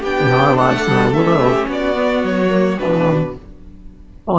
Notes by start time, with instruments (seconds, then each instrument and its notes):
0.00 cello B3, viola D4, violin G4 G5
0.55 cello A3, violin A4 F#5
0.86 cello G3
1.10 cello A3, violin E5
1.17 viola C#4
1.42 violin G4
1.67 cello B3, violin F#4 D5
1.94 viola B3
2.23 cello F#3, violin C#5
2.49 viola A#3
2.78 cello B2, viola D4, violin B4